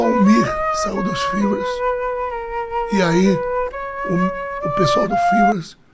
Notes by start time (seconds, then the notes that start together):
0.01 B4
0.24 C#5
0.45 D#5
0.94 C#5
1.40 B4
2.30 A#4
3.23 B4
3.72 C#5
4.61 D5
5.09 F5